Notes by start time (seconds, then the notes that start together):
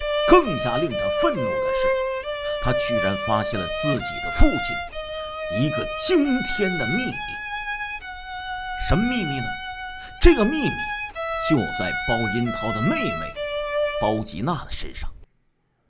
0.00 D5
0.43 D#5
0.90 D5
1.34 C5
2.23 D5
3.53 D#5
3.99 F5
4.92 D#5
6.24 F#5
7.11 G#5
8.01 F#5
10.21 G#5
11.15 E5
11.56 F#5
12.45 E5
13.35 D5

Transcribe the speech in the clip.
更加令他愤怒的是，他居然发现了自己的父亲一个惊天的秘密。什么秘密呢？这个秘密就在包银涛的妹妹包吉娜的身上。